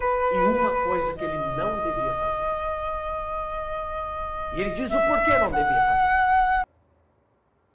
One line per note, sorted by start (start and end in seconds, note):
0.00 1.15 B4
1.15 4.89 D#5
4.89 5.47 E5
5.51 6.64 F#5